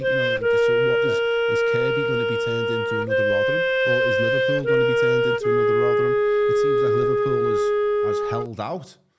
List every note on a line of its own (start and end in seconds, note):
0.00 0.38 C5
0.41 3.07 A#4
3.07 4.61 C5
4.63 5.40 A#4
5.40 8.46 G#4